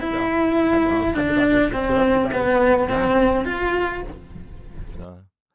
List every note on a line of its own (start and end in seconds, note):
0.00 1.14 E4
1.14 1.71 D4
1.72 2.30 C4
2.32 2.88 B3
2.88 3.45 C4
3.45 4.02 F4